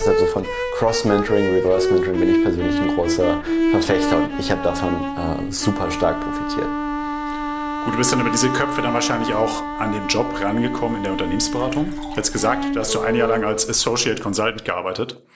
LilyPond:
\new Staff \with { instrumentName = "viola" } { \time 4/4 \tempo 4 = 140 a'4 b'4 ais'8 gis'8 ais'4 | fis'4 e'4 d'4 e'8 d'8 | e'4 d'4 cis'2~ | cis'4 d'2.~ |
d'1~ | d'1~ | d'1~ | d'4 cis'4 a2 | }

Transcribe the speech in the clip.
Deshalb so von Cross-Mentoring, Reverse-Mentoring bin ich persönlich ein großer Verfechter und ich habe davon äh, super stark profitiert. Gut, du bist dann über diese Köpfe dann wahrscheinlich auch an den Job rangekommen in der Unternehmensberatung. Jetzt gesagt, da hast du ein Jahr lang als Associate Consultant gearbeitet.